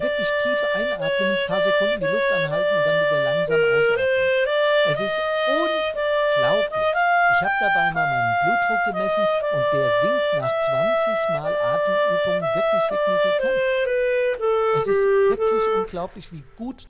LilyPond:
\new Staff \with { instrumentName = "clarinet" } { \time 4/4 \tempo 4 = 121 d''2 cis''4 d''4 | cis''4 d''2 ais'4 | c''4 d''4 dis''2 | d''4. dis''8 f''4 g''4 |
f''2 dis''4 d''4~ | d''4 e''2 d''4~ | d''4 e''4 d''4 c''4 | b'4 a'4 g'4 a'4 | }